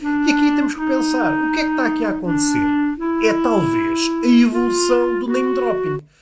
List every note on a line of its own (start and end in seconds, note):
0.00 0.74 D4
0.74 2.22 D#4
2.22 2.97 D4
2.97 4.47 E4
4.51 5.25 F4
5.25 5.99 F#4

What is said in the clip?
E aqui temos que pensar, o que é que está aqui a acontecer? é talvez a evolução do name dropping.